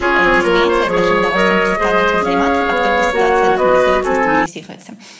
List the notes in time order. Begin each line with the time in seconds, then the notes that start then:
0.00 C#4 F4 G#4 C#5
0.24 C4
0.43 A#3 A#4
0.68 C5
0.86 F3 G#4 C#5
1.33 F#3 A#4 D#5
1.77 G#3 G#4 C5
2.21 C#4 C#5 F5
2.69 B3
3.12 A#3 F#4 F#5
3.57 B3 B4 D#5
4.03 C4 A4 G#5
4.23 D#4